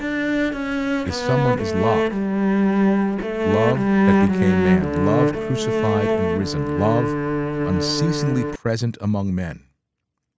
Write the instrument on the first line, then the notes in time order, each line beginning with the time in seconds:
cello
0.00 D4
0.53 C#4
1.09 B3
1.58 A3
2.10 G3
3.21 A3
3.75 G3
4.28 F#3
4.81 D3
5.33 A3
6.40 D3